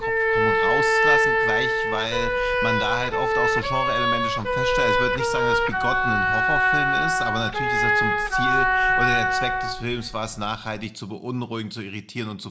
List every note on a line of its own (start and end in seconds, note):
0.00 2.07 A4
2.11 3.11 B4
3.11 3.62 A4
3.62 4.40 C#5
4.45 5.18 B4
5.18 5.70 A#4
5.71 7.52 F#4
7.53 8.30 G#4
8.30 9.85 F#4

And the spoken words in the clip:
Kopf kommen, rauszulassen, gleich, weil man da halt oft auch so Genre-Elemente schon feststellt. Also ich würde nicht sagen, dass Bigotten ein Horrorfilm ist, aber natürlich ist er zum Ziel oder der Zweck des Films war es, nachhaltig zu beunruhigen, zu irritieren und zu